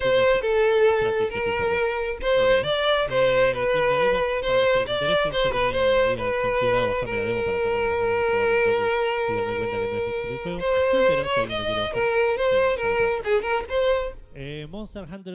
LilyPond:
\new Staff \with { instrumentName = "violin" } { \time 4/4 \tempo 4 = 136 c''4 a'2 ais'4~ | ais'4 c''4 d''4 c''4 | b'2 c''4 d''4 | c''8 b'8 c''4 b'2 |
ais'1~ | ais'1 | c''4. cis''8 dis''4 ais'4 | c''4 ais'4 gis'8 ais'8 c''4 | }